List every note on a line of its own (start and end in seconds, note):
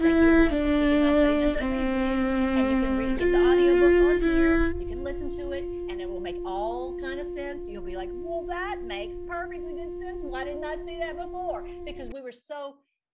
0.00 0.50 E4
0.50 1.55 D4
1.59 3.17 C4
3.19 4.21 F4
4.21 4.72 E4
4.72 12.09 F4